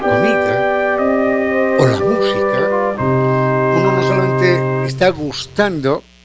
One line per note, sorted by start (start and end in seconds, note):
0.00 0.98 B3
0.00 2.69 G4
0.00 1.48 D5
0.00 0.97 G5
0.97 1.96 C4
0.97 1.96 D#5
1.48 1.98 C5
1.98 2.96 G3
1.98 2.98 B4
1.98 2.97 D5
2.69 2.94 F4
2.94 4.95 C3
2.94 4.91 D#4
2.94 4.95 G4
2.94 4.94 C5